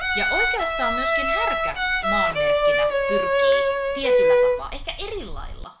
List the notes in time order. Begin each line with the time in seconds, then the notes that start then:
0.00 F#5
0.58 E5
1.75 F#5
2.02 E5
2.34 D5
2.90 C#5
4.03 B4